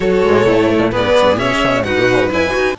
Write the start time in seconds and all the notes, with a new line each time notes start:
0.00 F#3 F#4 A4 C#5
0.22 G#3
0.45 A3 E4
0.91 B3 G#4 B4 D5
1.37 C#4 C#5 E5
1.82 D#4 F#4 B4 F#5
2.30 E4 G#5
2.49 D#4 F#4